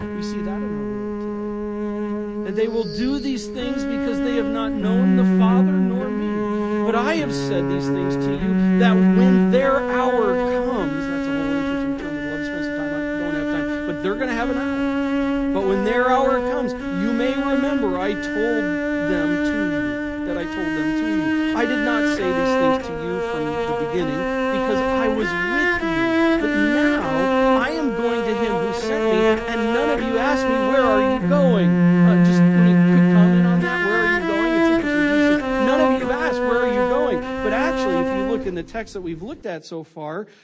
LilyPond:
\new Staff \with { instrumentName = "cello" } { \time 4/4 \tempo 4 = 50 gis2. cis'4 | fis4 gis4 cis4 fis4 | b4 cis'4 d'2 | cis'4 b4 cis'4 d'4~ |
d'4 dis'4 d'8 c'8 ais4 | c'4 f'8 e'8 d'8 c'8 ais4 | a8 ais8 c'4 f2 | f'8 e'8 d'8 c'8 b4 c'4 | }